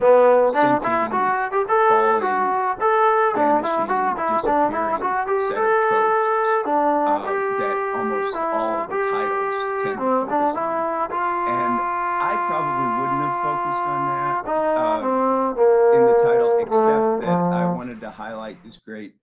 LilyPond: \new Staff \with { instrumentName = "trombone" } { \time 4/4 \tempo 4 = 108 b4 d'8 e'8 fis'8. g'16 a'4 | fis'4 a'4 d'8 e'8 fis'8 e'8 | d'8 e'8 fis'8 g'8 a'2 | d'4 g'2 e'4 |
g'2 c'8 d'8 e'4 | f'1~ | f'2 dis'4 c'4 | ais2 a4 f4 | }